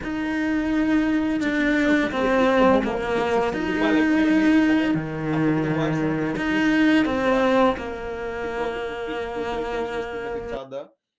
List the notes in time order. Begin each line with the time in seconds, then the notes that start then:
0.03 D#4
1.40 D4
2.11 C4
2.84 A#3
3.53 D#4
4.94 D#3
6.36 D#4
7.05 C4
7.77 A#3